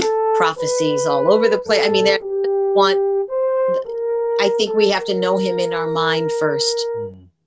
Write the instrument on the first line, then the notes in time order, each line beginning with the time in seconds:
horn
0.00 A4
0.56 B4
1.65 A4
2.20 G4
3.28 C5
3.85 A#4
4.66 A4
4.97 A#4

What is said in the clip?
prophecies all over the place. I mean, they want I think we have to know him in our mind first, mm.